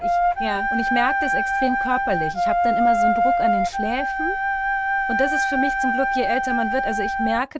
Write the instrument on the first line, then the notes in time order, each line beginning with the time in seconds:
flute
0.00 F5
0.34 G5
2.34 F5
3.72 G5